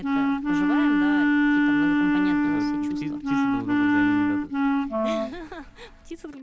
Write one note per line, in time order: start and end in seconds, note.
0.00 0.41 C#4
0.42 3.22 D4
3.22 3.62 C#4
3.65 4.46 D4
4.49 4.88 C#4
4.88 5.28 A3